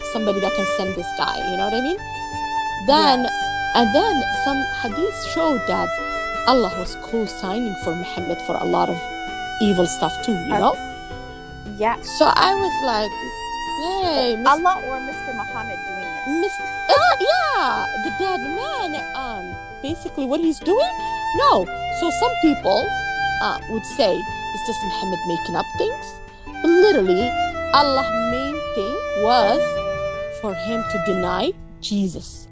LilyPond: \new Staff \with { instrumentName = "violin" } { \time 4/4 \tempo 4 = 61 d''4 g''4 a''4 g''4~ | g''4 e''2 fis''4~ | fis''1~ | fis''16 a''4 ais''4 g''4.~ g''16~ |
g''1~ | g''4 a''4 f''4 g''4 | a''2. g''8 f''8 | e''4 d''2 e''4 | }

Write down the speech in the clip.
somebody that can send this guy you know what i mean? Then Yes. and then some hadiths showed that Allah was co-signing for Muhammad for a lot of evil stuff too, you Uh, know? Yeah. So I was like, hey, Allah or Mr. Muhammad doing this? Miss uh, yeah, the dead man, um, basically what he's doing? No. So some people uh, would say it's just Muhammad making up things. But literally, Allah's main thing was for him to deny Jesus,